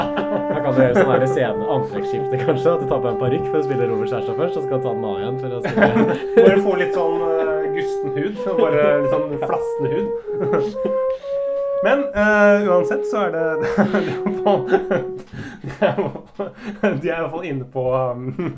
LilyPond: \new Staff \with { instrumentName = "horn" } { \time 4/4 \tempo 4 = 126 d'2 g'4 a'4 | g'1~ | g'1 | a'4 g'2.~ |
g'4. b'4 c''4 ais'8~ | ais'4. gis'4 c''4 cis''8~ | cis''4. gis'2~ gis'8 | ais'4 fis'2. | }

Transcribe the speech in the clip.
da kan du gjøre sånn scene antrekkskifte, kanskje. At du tar på en parykk for å spille Robert Kjærstad først, og så kan du ta den av igjen for å spille Bare få litt sånn uh, gusten hud. Bare litt sånn flassende hud. Men uh, uansett så er det De er i hvert fall- inne på, um,